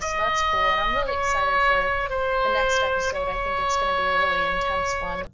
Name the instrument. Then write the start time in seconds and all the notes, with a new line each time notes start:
oboe
0.00 D#5
1.06 C#5
2.10 C5
3.13 C#5